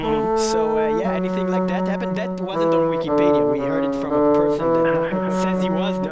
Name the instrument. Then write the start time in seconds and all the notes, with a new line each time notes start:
bassoon
0.01 A3
1.03 F#3
2.52 E3
3.06 D3
3.56 C#3
4.08 D3
4.57 E3
5.09 F#3